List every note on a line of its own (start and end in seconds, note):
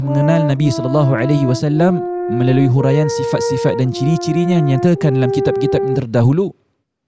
0.00 0.55 D4
0.55 1.64 E4
1.68 2.76 F4
2.76 3.83 A#4
3.83 4.92 F4
4.93 6.02 G4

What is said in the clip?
mengenal Nabi sallallahu alaihi wasallam melalui huraian sifat-sifat dan ciri-cirinya yang nyatakan dalam kitab-kitab yang terdahulu.